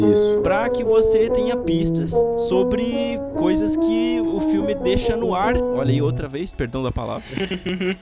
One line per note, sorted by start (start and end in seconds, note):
0.01 0.42 G#3
0.43 0.63 C#4
0.63 0.84 B3
0.84 1.25 A3
1.28 1.64 B3
1.64 2.05 E3
2.12 2.51 A#3
2.51 2.91 B3
2.91 3.33 C#4
3.34 3.75 D#4
3.75 4.37 E4
4.37 4.57 D#4
4.59 4.80 C#4
4.80 5.01 B3
5.02 5.21 A#3
5.21 5.41 F#3
5.43 5.84 B3
5.84 6.25 B2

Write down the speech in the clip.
Isso. Pra que você tenha pistas sobre coisas que o filme deixa no ar. Olha aí outra vez, perdão da palavra.